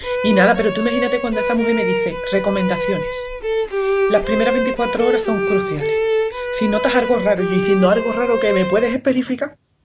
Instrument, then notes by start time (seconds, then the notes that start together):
violin
0.03 B4
0.54 C#5
1.32 B4
1.57 A#4
2.09 B4
3.41 A4
3.71 G4
4.23 C5
4.76 B4
4.97 A4
5.23 G4
5.79 A4
6.31 B4
7.37 G4
7.90 C5